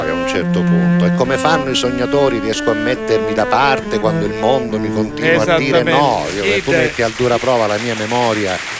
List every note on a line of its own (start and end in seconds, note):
0.00 0.39 C4
0.39 1.25 F3
1.26 1.67 C4
1.67 2.52 C#4
2.54 2.95 D4
2.95 3.38 A3
3.41 3.61 B3
3.61 3.82 A3
3.83 4.04 G#3
4.04 4.26 E3
4.26 4.69 A3
4.69 5.08 A2
5.08 6.36 D3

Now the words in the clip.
poi a un certo punto. E come fanno i sognatori, riesco a mettermi da parte quando il mondo mi continua a dire no. Io, tu Id- metti al dura prova la mia memoria